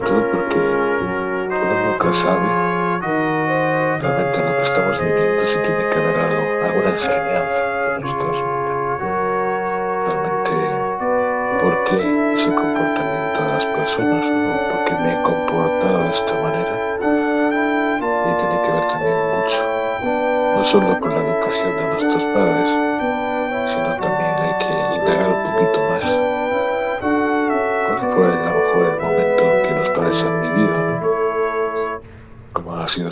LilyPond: <<
  \new Staff \with { instrumentName = "trumpet" } { \time 4/4 \tempo 4 = 60 ais'4. c''8 cis''4 dis''4 | f''4 dis''2 f''4 | cis''2. d''4 | e''8 fis''16 g''4~ g''16 fis''4 g''4~ |
g''4 fis''8 g''8 a''4. g''8~ | g''4 e''4 fis''4 g''4 | a''2 g''4 fis''8 e''8 | d''4 e''4 d''4 cis''4 | }
  \new Staff \with { instrumentName = "horn" } { \time 4/4 f'4 fis'4 gis'4 ais'8 c''8 | cis''4 c''2 cis''4 | gis'4 ais'2 b'4 | a'2. b'4 |
a'2 d''4 cis''4 | b'4 a'2 b'8 cis''8 | d''4. cis''8 b'4 a'4 | b'2 a'8 gis'8 a'4 | }
  \new Staff \with { instrumentName = "trombone" } { \time 4/4 cis'4. dis'8 f'4 fis'4 | gis'1 | f'4 fis'2. | e'2 d'2 |
e'4 d'8 e'8 f'4 e'4 | d'4 e'4 d'4. e'8 | fis'4 e'4 d'8 e'8 fis'4~ | fis'4 b4 e'2 | }
  \new Staff \with { instrumentName = "tuba" } { \time 4/4 ais8 gis8 fis4 f4 dis4 | cis4 gis2 cis'4 | cis4 fis2 b8 cis'8 | d'4 cis'4 d'8 cis'8 b4 |
cis'4 d'4 ais4 a4 | b4 cis'4 d'4 b4 | fis4 g8 a8 b8 cis'8 d'8 cis'8 | b8 a8 gis8 fis8 e4 a4 | }
>>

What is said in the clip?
todo porque uno nunca sabe realmente lo que estamos viviendo si tiene que haber algo, alguna enseñanza que nos transmita. Realmente, ¿por qué ese comportamiento de las personas? ¿no? ¿Por qué me he comportado de esta manera? Y tiene que ver también mucho, no solo con la educación de nuestros padres, sino también hay que indagar un poquito más. ¿Cuál fue a lo mejor el momento que los padres han vivido, ¿no? cómo ha sido